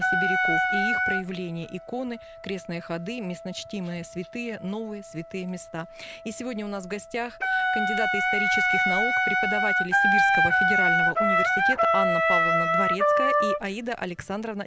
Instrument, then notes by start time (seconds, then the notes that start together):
trumpet
0.00 F#5
1.23 E5
7.40 F#5
9.91 G5
10.50 F#5
11.15 E5
11.45 F#5
11.59 G5
11.77 E5
12.99 D5